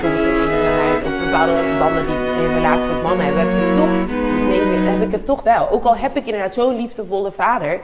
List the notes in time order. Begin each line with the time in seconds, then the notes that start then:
0.00 C#4 E4 G#4 E5
0.50 B3 D#4
1.00 A#3 C#4 F#4 F#5
1.56 E5
2.05 B3 D#5
3.05 F#3 A#3 C#5
3.59 E4
4.07 G#3 B3 D#4 B4
4.59 F#3 D#4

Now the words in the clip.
Bijvoorbeeld in eenzaamheid of bepaalde banden die in relatie met mannen hebben. Heb ik, toch, neem heb ik het toch wel. Ook al heb ik inderdaad zo'n liefdevolle vader.